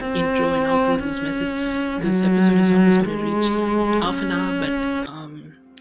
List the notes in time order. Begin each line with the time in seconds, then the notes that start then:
0.00 C4
0.99 C#4
2.02 F#3
3.05 G#3
4.04 C#4